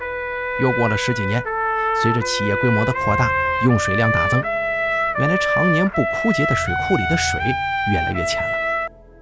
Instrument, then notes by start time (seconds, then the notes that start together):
trumpet
0.00 B4
1.45 A4
2.20 B4
2.94 C5
3.69 D5
4.43 E5
5.14 D5
5.93 E5
6.66 F#5
7.39 G5
8.14 E5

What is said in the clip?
又过了十几年，随着企业规模的扩大，用水量大增，原来常年不枯竭的水库里的水越来越浅了。